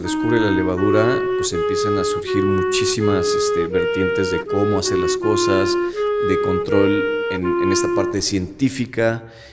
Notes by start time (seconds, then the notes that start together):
0.00 D#4
0.73 F#4
1.49 G#4
2.23 F#4
2.97 G#4
3.69 A#4
4.45 G#4
4.81 F#4
5.19 F4
5.92 G#4
6.66 A#4
7.41 F4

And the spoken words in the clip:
descubre la levadura, pues empiezan a surgir muchísimas este, vertientes de cómo hacer las cosas, de control en, esta parte científica